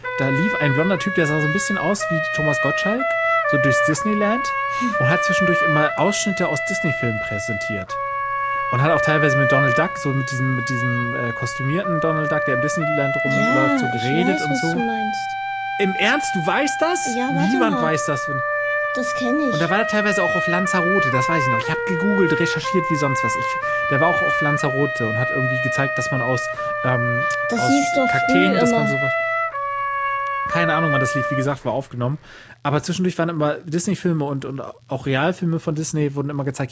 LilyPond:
\new Staff \with { instrumentName = "trumpet" } { \time 4/4 \tempo 4 = 61 b'4 cis''4 dis''4 e''8 d''8 | cis''4 d''4 e''2 | cis''4 d''4 cis''2 | d''4 e''4 fis''4 g''4~ |
g''2 d''2 | dis''4 d''8 c''8 ais'4 c''4 | d''4 dis''2 d''4 | f''4 e''4 cis''4 d''4 | }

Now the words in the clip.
da lief ein blonder Typ, der sah so ein bisschen aus wie Thomas Gottschalk, so durchs Disneyland und hat zwischendurch immer Ausschnitte aus Disney-Filmen präsentiert. Und hat auch teilweise mit Donald Duck, so mit diesem, mit diesem äh, kostümierten Donald Duck, der im Disneyland rumläuft, so geredet ich weiß, und was so. du meinst. Im Ernst, du weißt das? Ja, warte Niemand mal. weiß das. Das kenne ich. Und da war er teilweise auch auf Lanzarote, das weiß ich noch. Ich habe gegoogelt, recherchiert wie sonst was. Ich, der war auch auf Lanzarote und hat irgendwie gezeigt, dass man aus, ähm, Das aus Kakteen, dass man sowas. Keine Ahnung, wann das lief. Wie gesagt, war aufgenommen. Aber zwischendurch waren immer Disney-Filme und, und auch Realfilme von Disney wurden immer gezeigt.